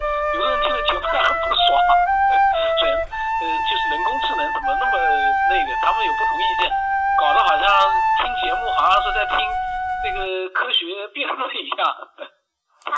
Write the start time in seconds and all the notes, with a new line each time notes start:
0.00 D5
1.02 E5
1.56 F5
2.06 G5
2.53 E5
3.10 A5
4.62 G5
5.64 A5
6.69 G5
7.71 A5
8.21 F#5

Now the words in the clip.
有的人听了节目他很不爽，所以呃就是人工智能怎么那么那个，他们有不同意见，搞得好像听节目好像是在听这个科学辩论一样。